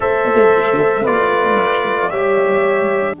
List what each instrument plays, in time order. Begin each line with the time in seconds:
0.00 tuba A3, trombone A4, horn C5, trumpet E5
1.03 trombone F4, horn B4, trumpet D5
2.09 tuba G3, trombone G4, horn C#5, trumpet E5